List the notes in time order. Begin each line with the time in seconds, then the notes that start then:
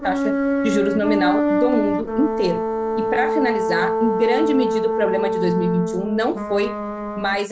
0.00 C#4
1.01 D4
2.06 A3
6.34 G#3